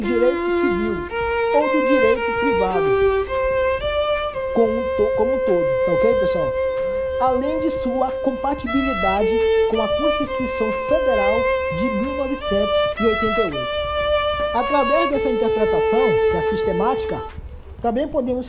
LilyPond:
\new Staff \with { instrumentName = "violin" } { \time 4/4 \tempo 4 = 111 f'2 ais'4 c''4 | ais'4 g'4 c''4 d''4 | c''1~ | c''1 |
e''4 a'4 d''4 c''4~ | c''2. d''4 | e''4 d''2 cis''4 | a'1 | }